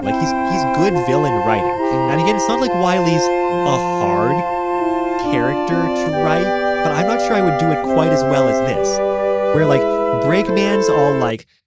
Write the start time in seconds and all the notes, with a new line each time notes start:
0.00 C4 E4 C5 G5
0.88 F4 A5
1.75 E4 G4 A#5
2.62 F4 A5
3.49 F3
4.36 F4
4.78 E4
5.23 D4 D5
5.69 C4
6.11 B3 G4 G5
6.97 F5
7.83 C4 C5 E5
8.70 G3 B4 D5
9.58 G#3 E4 E5
10.46 A3 A4 C5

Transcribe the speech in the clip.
Like he's he's good villain writing. Mhm. And again, it's not like Wily's a hard character to write, but I'm not sure I would do it quite as well as this, where like Breakman's all like,